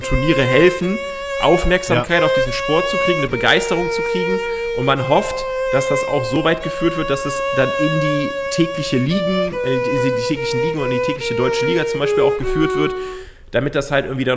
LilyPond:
\new Staff \with { instrumentName = "violin" } { \time 4/4 \tempo 4 = 145 c''2 cis''2~ | cis''4 c''4 cis''2 | ais'1 | c''1 |
cis''1~ | cis''2 d''4 b'4~ | b'4 ais'4 b'4 ais'4~ | ais'4 gis'4 fis'2 | }